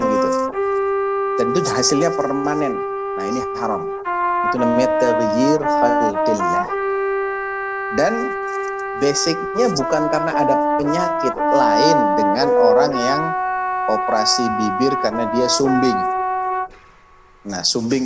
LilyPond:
\new Staff \with { instrumentName = "trombone" } { \time 4/4 \tempo 4 = 115 c'4 g'2.~ | g'2.~ g'8. f'16~ | f'8. dis'2 d'4 dis'16~ | dis'16 f'8 g'2.~ g'16~ |
g'2~ g'8. e'4 d'16~ | d'8. e'4 d'2 b16~ | b8. fis'2.~ fis'16~ | fis'4 e'4 fis'2 | }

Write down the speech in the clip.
gitu. Dan itu hasilnya permanen. Nah ini haram. Itu namanya taghyir khalqillah. Dan basicnya bukan karena ada penyakit lain dengan orang yang operasi bibir karena dia sumbing. Nah, sumbing